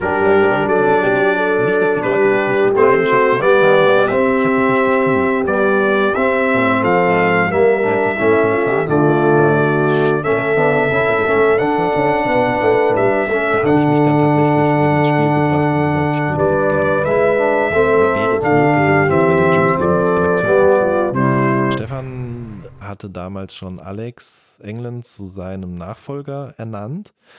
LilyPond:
<<
  \new Staff \with { instrumentName = "trumpet" } { \time 4/4 \tempo 4 = 88 ais'4 d''2 b'4 | c''4 d''4 e''2 | d''4 e''4 f''4 e''4~ | e''4 d''2 e''4~ |
e''4 fis''2 e''4 | fis''1 | d''4 e''2 f''4 | e''4 d''2 c''4 | }
  \new Staff \with { instrumentName = "horn" } { \time 4/4 g'4 a'8 g'8 a'4 g'4~ | g'8 fis'8 g'2.~ | g'2 a'4 ais'4 | e'8 f'16 g'16 f'4 fis'4 a'4~ |
a'2 b'4. a'8~ | a'1 | b'2 a'4. g'8~ | g'4 a'4 g'8 f'8 e'4 | }
  \new Staff \with { instrumentName = "trombone" } { \time 4/4 d'1 | c'4 b4 c'2 | g4 c'2 ais8 d'8 | cis'4 a2 cis'8 d'8 |
e'8 cis'8 d'2~ d'8 cis'8 | d'1~ | d'4 e'8 d'8 c'4 d'4 | c'2 b4 g4 | }
  \new Staff \with { instrumentName = "tuba" } { \time 4/4 g4 fis2 g4 | a4 g4 c'2 | b4 c'4 f4 g4 | a4 d2 a8 b8 |
cis'8 a8 d'8 cis'8 b8 a8 g8 a8 | d1 | g4 gis4 a4 d4 | e4 f4 g4 c4 | }
>>